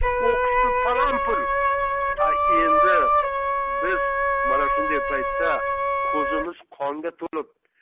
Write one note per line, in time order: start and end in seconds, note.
0.01 1.08 B4
1.09 2.16 C#5
2.16 3.22 D5
3.22 6.44 C#5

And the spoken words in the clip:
o'qishni palon pul. A endi biz mana shunday paytda ko'zimiz qonga to'lib